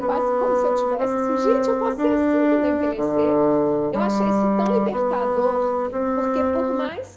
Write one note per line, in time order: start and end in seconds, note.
0.00 0.98 B3
0.98 1.96 C4
1.97 2.95 D4
2.96 3.93 D3
3.93 4.91 G3
4.91 5.90 B3
5.92 6.89 C4